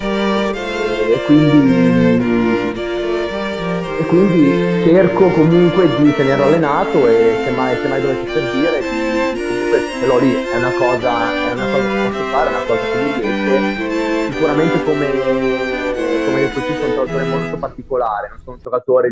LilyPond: <<
  \new Staff \with { instrumentName = "violin" } { \time 4/4 \tempo 4 = 109 d''4 f''4 d''4 c''4 | ais'4 d''2 c''4~ | c''4 ais'4 d''4 e''4 | f''2. g''4 |
a''4 ais''2 a''4 | g''4 f''4 e''4 f''4 | g''4~ g''16 a''8. g''8 f''8 e''8 c''8 | g''4 fis''2 e''4 | }
  \new Staff \with { instrumentName = "violin" } { \time 4/4 ais'4 c''4. ais'4 a'8 | f'4 ais'2. | a'4 f'2 ais'4 | a'2. d''4 |
c''4 ais'4 c''2 | d''4 c''8 b'8 c''2 | b'4 c''4 g'2~ | g'4 c''4 b'8 a'8 gis'4 | }
  \new Staff \with { instrumentName = "viola" } { \time 4/4 g'4 f'2. | d'4 f'4 g'2 | f'8 dis'8 d'2. | cis'4 c'4 f'2 |
e'4 f'4 c'4 f'4 | d'4 g'2 a'4 | d'4 e'4 d'4 c'4~ | c'8 d'8 e'4 dis'4 b4 | }
  \new Staff \with { instrumentName = "cello" } { \time 4/4 g4 a4 ais4 f4 | ais,4 ais8 a8 g8 f8 dis4 | f4 ais,4 ais4 a8 g8 | a2 d'8 c'8 ais4 |
c'4 d'4 e'4 f'4 | b4 g4 c'8 b8 a4 | g4 a4 b4 c'4~ | c'8 b8 a4 b4 e4 | }
>>